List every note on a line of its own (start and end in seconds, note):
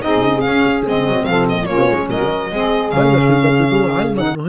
0.00 0.45 C4
0.00 0.41 D#4
0.00 1.27 G#4
0.00 0.40 D#5
0.40 0.84 C#4
0.40 0.86 C#4
0.40 0.81 F5
0.84 1.06 G#3
0.84 1.66 C4
0.84 1.24 D#5
1.06 1.26 F#3
1.24 1.67 F3
1.24 1.65 A4
1.24 1.45 F5
1.48 1.65 D#5
1.65 1.87 A#3
1.65 2.48 C#4
1.65 2.06 F4
1.65 2.06 C#5
1.90 2.09 G#3
2.09 2.51 F#3
2.09 2.53 A#4
2.09 2.90 D#5
2.51 2.92 G#3
2.51 2.92 C4
2.51 4.35 G#4
2.90 4.35 C#3
2.90 4.16 C#4
2.90 4.14 F5
4.16 4.35 D#4
4.16 4.35 F#5